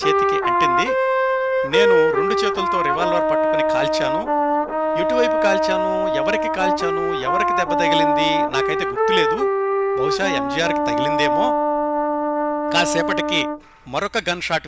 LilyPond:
\new Staff \with { instrumentName = "trombone" } { \time 4/4 \tempo 4 = 141 g'4 f'4 c''2 | ais'4 g'4 f'4 dis'4~ | dis'2 d'4 dis'4~ | dis'2.~ dis'8 d'8 |
g'4 f'4 d'2 | g'4 a'4 g'2 | cis'4 d'2.~ | d'1 | }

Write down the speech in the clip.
చేతికి అంటింది. నేను రెండు చేతులతో రివాల్వర్ పట్టుకుని కాల్చాను. ఎటువైపు కాల్చాను? ఎవరికి కాల్చాను? ఎవరికి దెబ్బ తగిలింది? నాకైతే గుర్తులేదు. బహుశా ఎంజీఆర్కి తగిలిందేమో. కాసేపటికి మరొక గన్ షాట్